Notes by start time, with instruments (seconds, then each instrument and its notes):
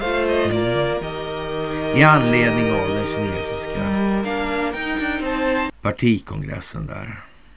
0.00 cello A3, viola F4, violin C5 F5
0.28 violin D#5
0.51 cello A#3, violin A#4 D5
1.00 cello D#3, viola G4, violin D#5
3.75 cello G3
4.24 cello A#3, viola D4, violin F5
4.72 cello D#4, viola D#4, violin G5
4.99 cello D4
5.20 cello C4, violin C5 A5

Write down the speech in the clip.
Mm. I anledning av den kinesiska partikongressen där.